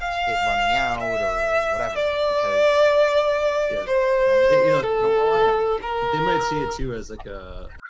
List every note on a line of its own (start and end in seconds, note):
0.00 0.97 F5
0.99 1.95 E5
1.95 3.86 D5
3.86 4.82 C5
4.82 5.79 A4
5.82 6.78 A#4